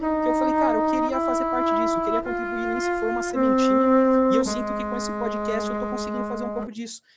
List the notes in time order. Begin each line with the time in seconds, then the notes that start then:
0.00 D#4
1.12 E4
2.24 F4
3.33 C4
4.44 G#3